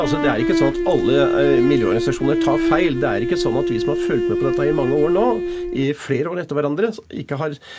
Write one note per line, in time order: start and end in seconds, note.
0.00 0.37 D4
0.37 0.72 E4
0.72 2.19 F4
2.19 2.92 E4
2.92 5.83 F4